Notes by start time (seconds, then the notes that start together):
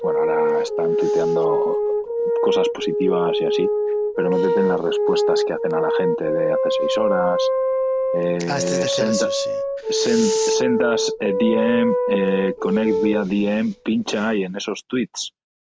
0.00 A#4
0.67 G#4
2.06 A#4
2.77 G#4
4.14 A#4
4.81 G#4
5.51 A#4
6.21 C5
8.49 C#5
9.83 A4
11.18 B4
12.58 A4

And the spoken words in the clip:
Bueno, ahora están tuiteando cosas positivas y así, pero métete en las respuestas que hacen a la gente de hace seis horas. Eh, Ah, este es de senta- sí. send, send us a DM, eh, connect via DM, pincha ahí en esos tweets